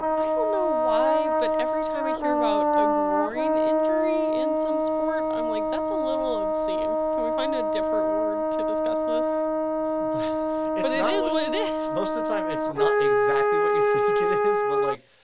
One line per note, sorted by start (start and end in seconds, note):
0.00 2.19 D#4
2.19 3.30 D4
3.31 12.75 D#4
12.77 14.95 G#4